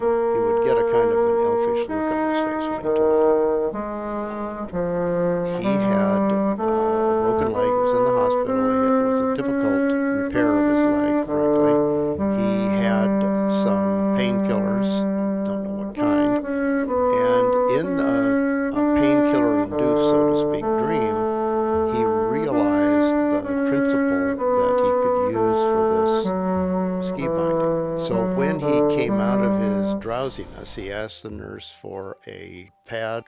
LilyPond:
\new Staff \with { instrumentName = "bassoon" } { \time 4/4 \tempo 4 = 64 ais2 dis'4 dis4 | gis4 f4 g4 a4 | b4 c'4 cis'4 d'4 | d4 g2.~ |
g4 d'8 cis'8 b4 cis'4 | d'4 d4 a2 | d'4 cis'4 b4 a4 | fis4 e4 fis8 d8 g4 | }